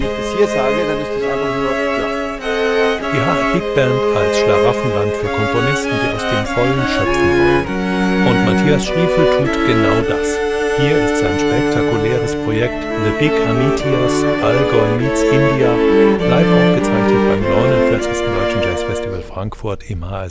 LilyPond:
<<
  \new Staff \with { instrumentName = "violin" } { \time 4/4 \tempo 4 = 100 dis''2 e''2 | fis''4 e''4 dis''2~ | dis''8. f''8 fis''8 gis''8 fis''8 f''8 fis''8 gis''16~ | gis''8. fis''2 d''4 e''16~ |
e''8. fis''2.~ fis''16~ | fis''4 e''2 d''4~ | d''4 cis''4 a'4 d''4 | ais'4 c''4 d''2 | }
  \new Staff \with { instrumentName = "violin" } { \time 4/4 c''2 cis''2 | dis''4 cis''4 c''2~ | c''8. cis''4 dis''4 cis''4~ cis''16~ | cis''16 b'8 ais'2 b'4 a'16~ |
a'1~ | a'4. e'8 a'8 g'8 fis'4 | gis'4 a'4 e'4 a'4 | g'4 f'2. | }
  \new Staff \with { instrumentName = "viola" } { \time 4/4 gis'1 | a'4 gis'2.~ | gis'2~ gis'8. cis'8 dis'8 f'16~ | f'8. cis'2 fis'4 e'16~ |
e'8. d'2.~ d'16~ | d'2 cis'4 d'4~ | d'4 e'4 cis'4 d'4~ | d'4 c'4 ais2 | }
  \new Staff \with { instrumentName = "cello" } { \time 4/4 gis2 cis'2 | c'4 cis'4 gis2~ | gis8. cis'4. c'8 cis'4 cis16~ | cis8. fis2 b4 cis'16~ |
cis'8. d'2 d4~ d16~ | d4 a2 d4 | b4 a4. g8 f4 | g4 a4 ais2 | }
>>